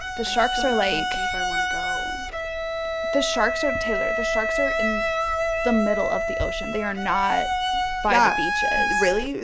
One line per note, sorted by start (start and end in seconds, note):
0.00 2.31 F#5
2.32 6.93 E5
6.96 8.09 F#5
8.09 9.24 G#5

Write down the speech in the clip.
The I sharks are like deep I want to go. the sharks are Tayler. The sharks are in the middle of the ocean. They are not by Yeah, the beaches. Really?